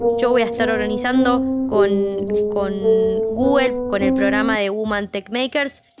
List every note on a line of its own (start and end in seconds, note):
0.00 0.57 A#3
0.57 1.14 B3
1.14 1.71 C4
1.73 2.27 G3
2.27 2.81 G#3
2.81 3.38 A3
3.41 3.98 B3
4.00 4.55 C4